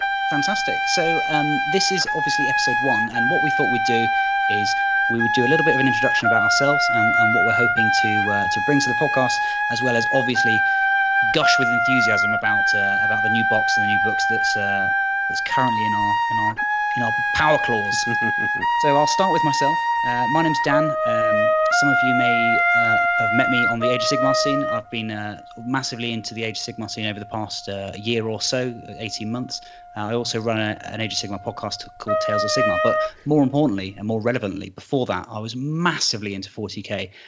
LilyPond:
\new Staff \with { instrumentName = "trumpet" } { \time 4/4 \tempo 4 = 58 g''2 gis''4 g''4~ | g''4 gis''4 f''4. g''8 | gis''2 g''4 f''4 | g''2. ais''4 |
gis''2 ais''2 | dis''4 f''2 dis''4 | f''1~ | f''2. dis''4 | }